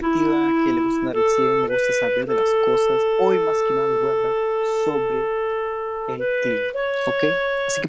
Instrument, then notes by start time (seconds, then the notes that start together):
clarinet
0.01 E4
1.12 A4
1.68 B4
2.26 A4
6.18 B4
6.74 C#5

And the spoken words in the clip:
activa que le gusta andar al 100, le gusta saber de las cosas, hoy más que nada les voy a hablar sobre el clima, ¿ok? Así que